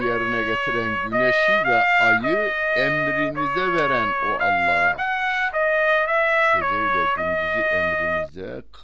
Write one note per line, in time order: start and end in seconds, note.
0.00 1.10 C#5
1.11 1.64 D#5
1.64 2.19 F5
2.23 3.33 D#5
3.35 4.39 C#5
4.39 4.94 F5
4.97 5.52 F#5
5.52 6.07 D#5
6.07 6.61 E5
6.61 7.16 C#5
7.17 8.27 D#5